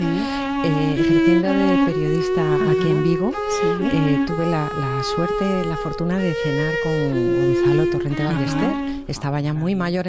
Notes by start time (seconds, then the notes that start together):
0.00 C#4
0.96 E4
1.44 C#4
1.89 F#4
3.33 G#4
3.79 C#4
4.27 G#4
6.18 A#4
7.11 F4
8.11 D#4
8.32 C#4